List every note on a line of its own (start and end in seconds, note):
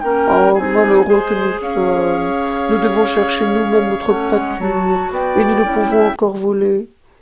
0.00 0.55 A#3
0.00 0.55 C#4
0.00 0.53 A#4
0.00 0.52 G5
0.53 1.06 C4
0.53 1.06 D#4
0.53 1.05 G#4
0.53 1.60 G#5
1.06 1.58 G#3
1.06 4.06 G#4
1.06 1.61 C5
1.60 4.05 C#4
1.60 5.12 C#5
1.60 4.07 F5
4.05 4.31 A3
4.05 4.60 C#4
4.05 4.59 F#5
4.36 4.58 G#3
4.58 5.10 F#3
4.58 5.63 F#4
4.58 5.11 A5
5.10 5.62 B3
5.10 5.90 D5
5.10 6.16 G5
5.63 6.15 C#4
5.63 6.15 E4
5.90 6.16 E5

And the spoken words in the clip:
Oh, malheureux que nous sommes, nous devons chercher nous-mêmes notre pâture, et nous ne pouvons encore voler.